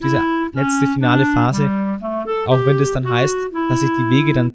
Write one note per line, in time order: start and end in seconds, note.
0.00 0.50 E4
0.53 0.99 C#4
0.99 1.49 D4
1.49 1.99 G3
2.00 2.25 A3
2.25 2.48 A4
2.48 2.98 G4
3.02 3.50 F#4
3.50 4.50 E4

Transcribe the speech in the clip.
diese letzte finale Phase, auch wenn das dann heißt, dass sich die Wege dann